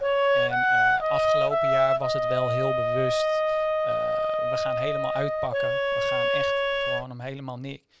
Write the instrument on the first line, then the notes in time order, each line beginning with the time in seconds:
clarinet
0.00 C#5
0.50 F#5
0.99 D#5
1.49 E5
1.99 D#5
5.51 C#5